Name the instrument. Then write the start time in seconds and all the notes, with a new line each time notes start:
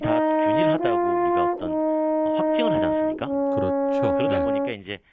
horn
0.01 D#4
0.78 F4
1.60 D#4
3.19 C#4